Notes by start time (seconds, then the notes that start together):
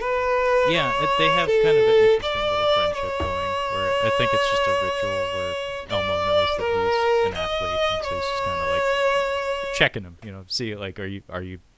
0.00 B4
0.73 C#5
1.46 A4
2.22 D5
2.93 C#5
5.89 D5
6.58 A#4
7.34 D#5
8.03 C#5